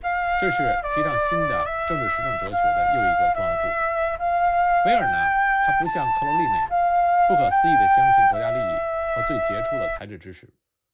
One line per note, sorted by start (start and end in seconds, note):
0.02 0.82 F5
0.82 1.65 D5
1.65 2.48 E5
2.51 3.34 F5
3.34 4.17 E5
4.19 5.00 F5
5.00 5.83 G5
5.84 6.68 A5
6.69 7.50 F5
7.50 8.32 G5
8.32 9.99 E5